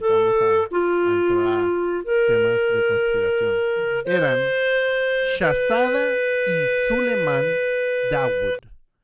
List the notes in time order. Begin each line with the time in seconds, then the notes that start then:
0.00 A4
0.70 F4
2.04 A#4
4.05 C5
5.40 B4